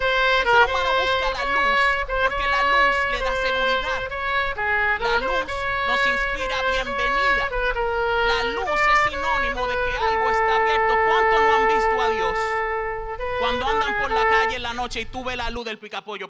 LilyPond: \new Staff \with { instrumentName = "oboe" } { \time 4/4 \tempo 4 = 132 c''4 ais'8 c''4. cis''4~ | cis''8 c''8 cis''2 c''4~ | c''4 cis''4 gis'4 ais'8 c''8 | cis''2 c''4 cis''4~ |
cis''8 b'8 ais'2 d''4 | cis''4 b'4 a'2~ | a'1~ | a'4 b'4 a'8 gis'8 a'4 | }